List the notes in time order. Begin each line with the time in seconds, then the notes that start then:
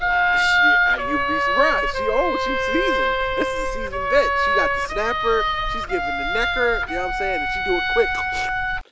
0.00 F5
0.97 C#5
1.93 C5
3.91 C#5
4.88 D#5
5.88 F5
6.87 F#5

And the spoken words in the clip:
lie. She, uh, you'd be surprised. She old. She's seasoned. This is a seasoned vet. She got the snapper. She's giving the necker. You know what I'm saying? And she do it quick.